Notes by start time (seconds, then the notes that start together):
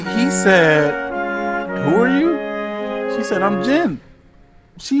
0.00 F#3 C#4 A#4 F#5
0.59 A#3
1.10 G#3 F4 F5
1.65 F#3 A#4 D#5
1.94 F5
2.06 F#5
2.22 G#3 G#4 D#5
2.78 C4
3.05 C#5
3.29 C#3 F4